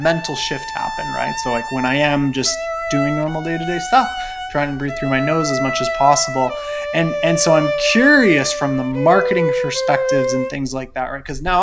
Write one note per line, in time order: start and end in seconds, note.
0.00 2.43 A5
2.44 3.25 E5
3.27 4.88 F#5
4.88 6.49 E5
6.49 8.92 D5
8.94 9.73 B4
9.73 10.54 C5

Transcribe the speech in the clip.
mental shift happen, right? So like when I am just doing normal day to day stuff, trying to breathe through my nose as much as possible, and and so I'm curious from the marketing perspectives and things like that, right? Because now